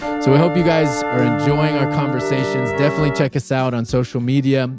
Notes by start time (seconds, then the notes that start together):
0.00 D4 A4 F5
1.10 D3
2.16 G3 A#4 E5
2.73 C#4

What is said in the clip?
So we hope you guys are enjoying our conversations. Definitely check us out on social media.